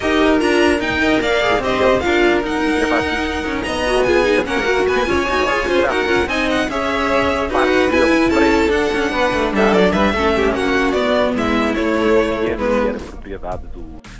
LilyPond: <<
  \new Staff \with { instrumentName = "violin" } { \time 4/4 \tempo 4 = 148 dis''4 ais''4 g''4 f''4 | dis''4 f''4 fis''2~ | fis''4 ais''4 gis''4 fis''4 | gis''2~ gis''8 fis''4 gis''8 |
fis''8 e''2 fis''4 gis''8~ | gis''8 a''4 fis''2 e''8 | d''8 e''4. fis''4 d''4 | e''4 cis''2 b'4 | }
  \new Staff \with { instrumentName = "violin" } { \time 4/4 ais'2~ ais'8 dis''8 d''4 | c''4 ais'2.~ | ais'4 dis''4 gis'4 ais'4 | b'8 cis''4. c''8 ais'4 dis''8~ |
dis''8 cis''2 b'4.~ | b'8 a'2 b'4 a'8~ | a'8 b'8 a'8 g'8 fis'2 | e'1 | }
  \new Staff \with { instrumentName = "viola" } { \time 4/4 g'4 f'4 dis'8 ais'4 gis'8 | g'4 f'4 dis'2~ | dis'4. fis'8 f'8 dis'8 cis'8 fis'8~ | fis'8 f'8 fis'8 gis'8 f'8 fis'8 f'8 dis'8~ |
dis'8 gis'2 fis'4 e'8~ | e'4. d'2~ d'8~ | d'4 cis'2 b4~ | b4 a2 b4 | }
  \new Staff \with { instrumentName = "cello" } { \time 4/4 dis'4 d'4 dis'4 ais4 | c'4 d'4 dis'2~ | dis'8 cis'8 b2 ais4 | b8 cis'8 dis'8 f'8 cis'8 dis'8 cis'8 c'8~ |
c'8 cis'2 dis'4 e'8~ | e'8 cis'4 d'8 cis'8 b8 a8 g8 | fis8 g8 a4 ais4 b4 | gis4 a2 gis4 | }
>>